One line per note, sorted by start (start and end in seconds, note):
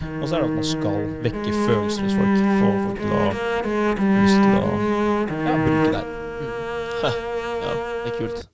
0.00 1.32 D#3
1.32 1.96 G#3
1.96 2.95 G3
2.98 3.31 G#3
3.31 3.64 A#3
3.64 3.97 G#3
3.97 4.62 G3
4.62 5.27 G#3
5.29 5.94 D#3
5.94 8.41 A#3